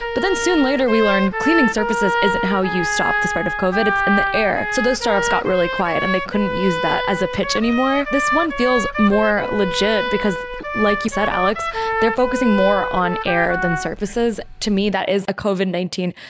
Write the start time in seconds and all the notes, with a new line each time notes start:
0.00 A#4
0.86 C5
1.32 A4
1.76 A#4
2.62 G#4
3.70 G4
4.54 G#4
5.00 A#4
5.44 C5
5.83 C#5
6.31 B4
7.42 C#5
7.60 D#5
8.05 D5
8.49 C#5
8.93 D5
9.10 C5
9.36 B4
10.62 D5
11.11 C#5
11.30 D5
11.54 E5
11.73 A4
12.18 B4
13.03 A4
13.25 G4
13.47 F#4